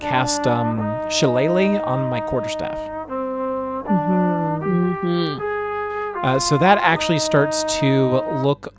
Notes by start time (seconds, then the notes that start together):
0.00 D4
0.78 D#4
3.07 C4
3.86 D4
4.60 G4
5.38 G#4
6.14 F4
6.93 D#4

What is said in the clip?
cast um, Shillelagh on my quarterstaff. Mm-hmm. Uh, so that actually starts to look